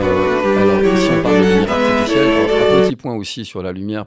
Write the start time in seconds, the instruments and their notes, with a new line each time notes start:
0.00 cello B3, viola D4, violin F#4 B4
0.24 cello A3
0.42 cello G3, violin G4
0.82 cello F#3, viola E4, violin C#5
1.06 cello E3
1.24 cello F#3, viola D4, violin A4 D5
1.42 viola C#4, violin F#5
1.66 cello G#3, viola B3, violin B4 E5
2.06 cello A3, viola E4, violin A4 C#5
2.47 cello G#3, viola F#4, violin D5
2.68 cello F#3